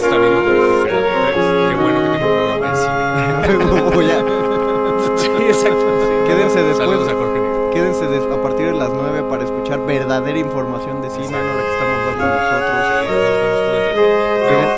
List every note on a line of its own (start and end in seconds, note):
0.00 0.43 A#3
0.00 0.45 C#4
0.00 0.88 F4
0.00 0.86 A#4
0.45 0.88 G#3
0.45 0.88 C4
0.86 1.33 F#3
0.86 1.11 A#3
0.86 1.32 A#4
0.86 1.73 C#5
1.11 1.32 C4
1.33 1.75 F3
1.33 2.19 C#4
1.33 1.74 G#4
1.74 2.18 D#3
1.74 2.18 F#4
1.74 2.60 D#5
2.19 2.64 G#3
2.19 2.59 C4
2.19 11.29 G#4
2.59 3.46 C#4
2.59 3.46 F5
2.66 3.50 C#3
3.46 12.19 G#3
3.46 11.32 C4
3.46 12.16 D#5
11.29 13.06 G#4
11.29 12.16 C5
12.18 13.07 C#4
12.18 13.93 C#5
12.18 12.60 F5
12.60 13.03 F#5
13.05 13.91 F#3
13.05 13.94 A#4
13.05 14.77 D#5
13.91 14.77 G#3
13.91 14.39 G#4
13.91 14.77 C5
14.39 14.77 F#4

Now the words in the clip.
está viendo como con cara de... ¿Tres? Qué bueno que tengo un programa de cine. Voy a- Sí, exacto. sí, no, Quédense después. Saludos a Jorge Negrete. Quédense des- a partir de las 9 para escuchar verdadera información de cine, Exacto. no la que estamos dando nosotros. Sí, nosotros vemos puro entretenimiento. Pero